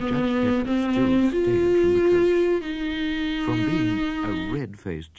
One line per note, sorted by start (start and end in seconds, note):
0.00 0.65 B3
0.65 1.30 C4
1.32 2.61 F4
2.61 4.57 D#4